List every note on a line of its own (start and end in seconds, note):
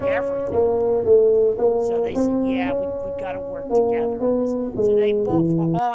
0.00 0.52 C#4
0.53 1.04 A#3
1.04 1.57 A3
1.58 2.10 A#3
2.14 2.64 C4
2.64 3.70 C#4
3.70 4.20 A#3
4.20 4.72 B3
4.75 5.28 G#3
5.29 5.79 E3